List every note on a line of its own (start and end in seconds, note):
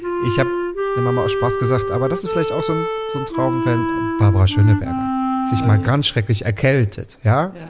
0.00 0.73 F4
0.73 2.22 G4
2.23 3.30 A4
3.30 4.41 E4
4.48 4.81 D4
4.81 5.92 C4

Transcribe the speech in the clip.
ich habe immer mal aus Spaß gesagt, aber das ist vielleicht auch so ein, so ein Traum, wenn Barbara Schöneberger sich mal ganz schrecklich erkältet, ja?